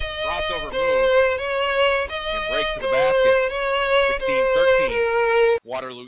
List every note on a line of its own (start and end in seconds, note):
0.00 0.70 D#5
0.72 1.38 C5
1.38 2.07 C#5
2.09 2.79 D#5
2.81 3.49 C5
3.49 4.19 C#5
4.19 4.88 C5
4.88 5.58 A#4